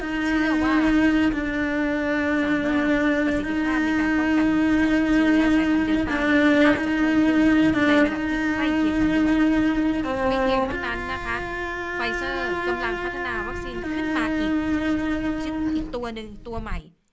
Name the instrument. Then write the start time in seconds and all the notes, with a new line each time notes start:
cello
0.00 D#4
1.32 D4
3.43 D#4
6.09 D4
6.76 D#4
7.73 D4
8.06 D#4
10.04 C4
10.71 F4
13.82 D#4